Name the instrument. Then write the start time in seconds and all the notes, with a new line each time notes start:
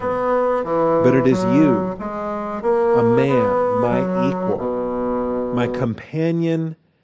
bassoon
0.00 B3
0.63 E3
1.30 F#3
1.99 G#3
2.61 A#3
3.27 B3
3.89 F#3
4.57 B2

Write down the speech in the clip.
him. But it is you, a man, my equal, my companion,